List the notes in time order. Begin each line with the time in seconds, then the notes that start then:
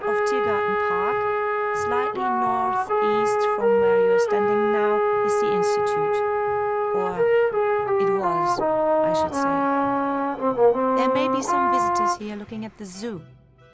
0.00 G#4
2.14 F#4
2.89 G#4
3.60 A#4
4.27 G#4
7.16 A#4
7.52 G#4
7.86 G4
8.22 F4
8.59 D#4
9.31 C#4
10.38 C4
10.55 A#3
10.72 C4
11.47 F4